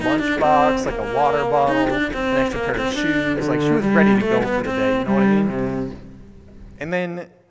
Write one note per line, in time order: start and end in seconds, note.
0.00 0.19 D#4
0.19 0.40 D4
0.41 0.83 C4
0.88 1.67 A#3
1.67 1.88 D#4
1.90 2.11 D4
2.13 2.52 C4
2.52 2.73 A#3
2.77 2.94 C4
2.94 3.37 D4
3.40 3.81 D3
3.81 4.21 G3
4.21 4.42 A3
4.43 4.64 B3
4.65 5.06 C4
5.06 5.48 G3
5.48 5.90 C3